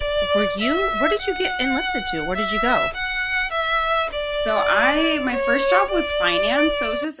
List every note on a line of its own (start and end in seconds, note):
0.00 0.57 D5
0.59 1.18 E5
1.18 2.34 F#5
2.34 2.93 E5
2.94 3.50 F#5
3.50 4.09 E5
4.12 5.29 D5
5.31 5.88 C#5
5.88 7.05 D5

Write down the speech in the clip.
were you where did you get enlisted to? Where did you go? So I my first job was finance, so it was just